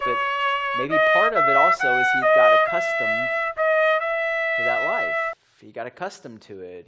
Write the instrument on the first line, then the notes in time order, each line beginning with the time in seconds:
trumpet
0.00 C#5
0.89 D#5
1.34 E5
1.79 F#5
2.21 D#5
2.66 E5
3.56 D#5
4.00 E5